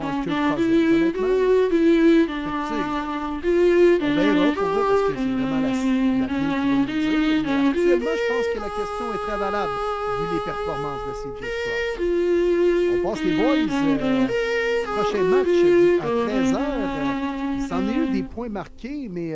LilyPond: \new Staff \with { instrumentName = "viola" } { \time 4/4 \tempo 4 = 105 cis'8 d'8 e'4 fis'4 e'4 | d'2 f'4 d'4 | g'4 c'2 cis'4 | dis'4 cis'8 f'8 ais'4 gis'4~ |
gis'1 | ais'4 f'2 dis'4 | cis'8 c'8 ais'4 gis'8 fis'8 f'4 | ais8 c'8 cis'2 c'4 | }